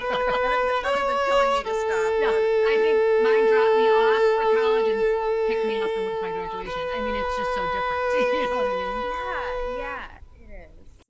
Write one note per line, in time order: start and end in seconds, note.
0.00 0.83 B4
0.83 1.64 C#5
1.64 6.64 A4
6.66 9.99 B4